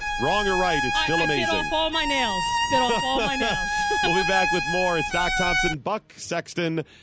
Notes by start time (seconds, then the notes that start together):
0.00 G#5
1.91 A#5
3.19 G#5
5.09 F#5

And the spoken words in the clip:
Wrong or right, it's still I, I amazing. bit off all my nails. Bit off all my nails. we'll be back with more. It's Doc Thompson, Buck Sexton,